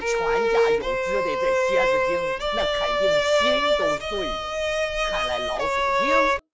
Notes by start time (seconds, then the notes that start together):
0.00 A#4
0.81 C5
2.39 D5
4.00 D#5
5.59 C#5